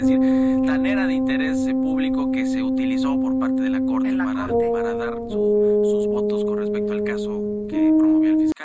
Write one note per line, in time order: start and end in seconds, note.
0.00 4.46 C4
4.49 5.30 A#3
5.30 7.71 G#3
7.71 8.52 D#4